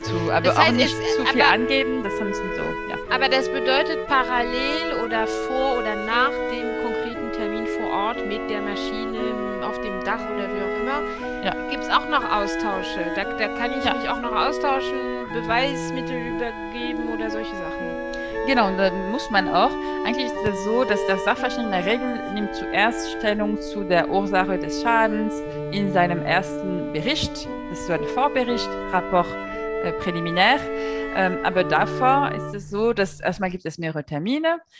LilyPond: <<
  \new Staff \with { instrumentName = "trumpet" } { \time 4/4 \tempo 4 = 59 cis''2 b'4 dis''4 | e''4 fis''2 e''4~ | e''4 dis''4 e''4 fis''4 | gis''4 fis''4 dis''4 gis''4~ |
gis''2 a''2 | ais''4 g''2 fis''4~ | fis''1 | e''4. d''8 e''4 d''4 | }
  \new Staff \with { instrumentName = "violin" } { \time 4/4 a'2 b'4 a'4 | b'4 cis''4 b'8 a'8 gis'4 | fis'2 gis'4 b'4~ | b'4 cis''4 b'2~ |
b'4 cis''2 d''4~ | d''2 a'2~ | a'2. b'4~ | b'4 a'2. | }
  \new Staff \with { instrumentName = "viola" } { \time 4/4 e'2. fis'4 | e'2 dis'4 e'4 | cis'4 b2 dis'4 | e'8 dis'8 cis'4 fis'4 e'4~ |
e'2. fis'4 | g'4 d'4 e'4 d'4~ | d'1~ | d'2 cis'4 fis'4 | }
  \new Staff \with { instrumentName = "tuba" } { \time 4/4 a,4 a4 gis4 fis4 | gis4 a4 b4 cis'4 | ais4 b4 gis4 b4 | e'8 ais16 e'16 ais4 b4 e4 |
e'8 dis'8 cis'8 b8 a4 d'4 | g8 a8 b4 cis'4 d'4~ | d'4 d4 d'8 cis'8 b8 a8 | g4 a2 d4 | }
>>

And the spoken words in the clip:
Zu, aber das heißt, auch nicht es, zu viel aber, angeben, das haben sie so, ja. Aber das bedeutet parallel oder vor oder nach dem konkreten Termin vor Ort mit der Maschine auf dem Dach oder wie auch immer, ja. gibt es auch noch Austausche. Da, da kann ich ja. mich auch noch austauschen, Beweismittel übergeben oder solche Sachen. Genau, und da muss man auch. Eigentlich ist es so, dass das Sachverständige in der Regel nimmt zuerst Stellung zu der Ursache des Schadens in seinem ersten Bericht. Das ist ein Vorbericht, Rapport äh, präliminär. Ähm, aber davor ist es so, dass erstmal gibt es mehrere Termine